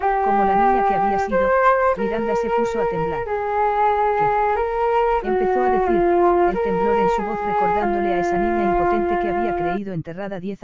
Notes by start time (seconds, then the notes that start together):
0.00 G4
1.30 C5
1.97 A#4
3.26 G#4
4.55 A#4
5.22 F#4
5.86 F4
6.54 A#4
7.19 G#4
7.81 F4